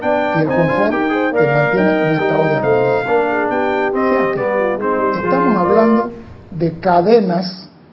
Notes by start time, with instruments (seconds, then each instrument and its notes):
0.00 tuba B3, trombone D4, horn D5, trumpet G5
0.46 tuba C4, trombone D#4, horn C5, trumpet G#5
0.68 tuba D4, trombone F4
0.88 tuba D#4, trombone G4, horn A#4, trumpet G5
1.09 trombone G#4, horn C5
1.30 tuba A#3, trombone A#4, horn D5, trumpet F5
1.76 tuba D#4, horn D#5, trumpet G5
2.17 tuba G3, trombone D#4, horn A#4
2.61 tuba A3, horn C5, trumpet F5
3.06 tuba A#3, trombone D4, horn A#4
3.30 horn G#4
3.49 tuba B3, horn G4, trumpet G5
3.92 trombone C4, tuba C4, trumpet D#5
4.34 tuba G3, trombone B3, trumpet D5
4.58 horn F4
4.76 tuba G#3, trombone C4, horn D#4, trumpet C5
4.98 tuba G3
5.18 tuba F3, trombone F4, horn G#4
5.62 tuba A#3, horn A#4, trumpet D5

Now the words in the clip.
Y el confort te mantiene en un estado de armonía. O sea que Estamos hablando de cadenas